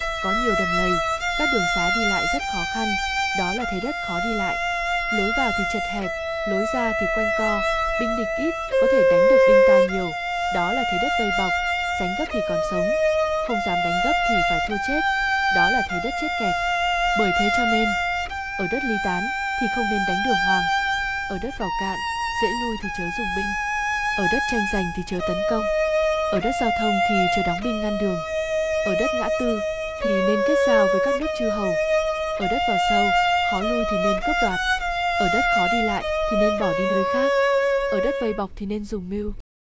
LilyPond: \new Staff \with { instrumentName = "violin" } { \time 4/4 \tempo 4 = 50 e''4 f''4 g''4 f''4~ | f''4 e''2~ e''16 c''8.~ | c''16 f''2 dis''4 f''8.~ | f''16 g''4 f''2 g''8.~ |
g''2 ais''4 gis''4~ | gis''4 dis''4 f''4 dis''4~ | dis''4 cis''4 dis''4 f''4 | dis''8 f''16 fis''16 f''4 dis''8 cis''4. | }